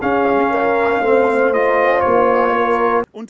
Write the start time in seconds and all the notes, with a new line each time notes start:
0.00 C#4 G#4 F5
0.50 A#4
1.00 A3 C4 C5
1.53 F4 D#5
2.00 A#3 C#5
2.55 A#4